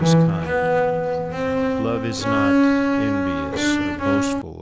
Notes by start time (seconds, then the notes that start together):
0.00 E3
0.45 B3
1.32 C4
2.20 C#4
3.56 D4
3.98 C#4